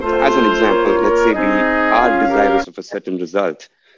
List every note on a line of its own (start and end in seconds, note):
0.00 0.66 A3
0.00 1.31 F4
0.00 0.99 C5
0.00 0.66 C5
0.66 1.32 A#3
0.66 1.31 C#5
1.00 1.33 A#4
1.31 2.00 C4
1.31 1.97 D#4
1.31 2.29 G#4
1.31 1.97 D#5
1.97 2.64 C#4
1.97 2.28 F4
1.97 2.63 F5
2.28 2.61 G4
2.28 2.62 A#4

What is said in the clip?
as an example, let's say we are desirous of a certain result,